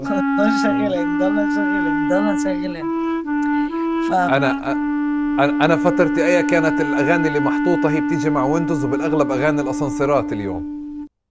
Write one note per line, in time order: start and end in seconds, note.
0.00 0.92 C#4
0.92 2.77 D4
2.77 3.23 E4
3.23 3.68 D4
3.68 4.15 E4
4.15 4.61 C#4
4.62 11.07 D4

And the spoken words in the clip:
ضل آه. شغلين ضلنا شغلين ضلنا شغلين ف... أنا أنا فترتي إيه كانت الأغاني اللي محطوطة هي بتيجي مع ويندوز وبالأغلب أغاني الأسانسيرات اليوم.